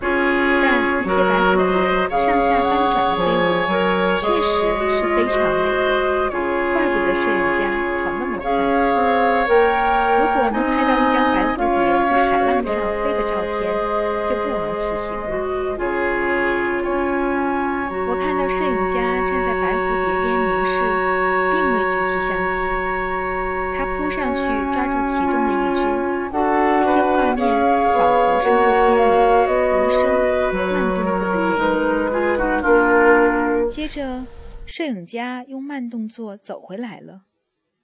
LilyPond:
<<
  \new Staff \with { instrumentName = "flute" } { \time 4/4 \tempo 4 = 57 cis''4. dis''8 f''8 fis''8 gis''4 | dis''2 cis''2 | f''4 g''4 gis''4 f''4 | dis''2. cis''4 |
gis''4 ais''2.~ | ais''2. gis''4~ | gis''4 fis''4 f''4 fis''8 f''8 | dis''4 cis''4 b'4 ais'4 | }
  \new Staff \with { instrumentName = "oboe" } { \time 4/4 gis'4 ais'8 c''8 cis''2~ | cis''4 c''4 gis'2 | cis''2 dis''4 cis''4 | c''2. gis'4 |
cis''1~ | cis''1~ | cis''4 a'8 b'8 cis''2~ | cis''8 b'4 ais'4 gis'16 fis'16 f'4 | }
  \new Staff \with { instrumentName = "clarinet" } { \time 4/4 f'4 fis'4 gis'4. ais'8 | gis'8 fis'16 f'16 fis'4 f'2 | gis'4 ais'4 dis'4 f'8 fis'8 | gis'2~ gis'8 fis'8 f'4~ |
f'4 fis'2.~ | fis'1 | f'4 fis'4 gis'4 fis'4~ | fis'4.~ fis'16 e'16 dis'8 f'16 dis'16 d'4 | }
  \new Staff \with { instrumentName = "bassoon" } { \time 4/4 cis'4 fis4 cis4 f8 fis8 | gis2 cis2 | cis'8 c'8 ais4 c'4 cis'4 | gis2. cis4 |
cis'4 fis2.~ | fis2. cis'4~ | cis'4 d'4 cis'8 b8 ais4 | b4 fis4 gis4 ais4 | }
>>